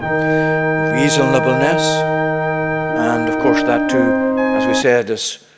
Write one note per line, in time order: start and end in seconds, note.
0.00 2.89 D#3
0.00 4.82 D#4
0.00 3.87 A#4
0.00 4.36 G5
2.89 3.37 D#4
3.40 3.88 D4
3.87 4.82 C4
3.87 4.82 C5
4.36 4.82 G#5